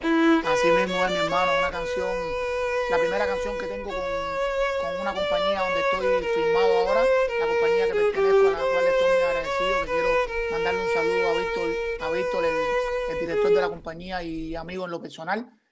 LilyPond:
\new Staff \with { instrumentName = "violin" } { \time 4/4 \tempo 4 = 140 e'4 b'4 cis''8 d''8 cis''4 | b'1~ | b'4 cis''2. | d''4 cis''4 b'8 ais'4. |
c''4 ais'4. gis'8 g'4 | c''2 cis''4 b'4 | ais'1 | b'2. gis'4 | }